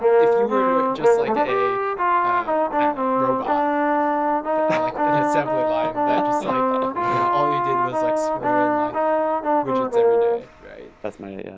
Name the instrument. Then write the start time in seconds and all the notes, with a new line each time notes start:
trombone
0.00 A#3
0.48 C4
1.00 A#3
1.26 A3
1.34 D4
1.47 G4
1.97 F4
2.45 D#4
2.71 D4
2.95 C4
3.46 D4
4.44 D#4
4.97 D4
5.44 D#4
5.94 D4
6.46 C4
6.95 F4
7.91 D#4
8.43 D4
8.93 D#4
9.43 D4
9.65 C4
9.90 A#3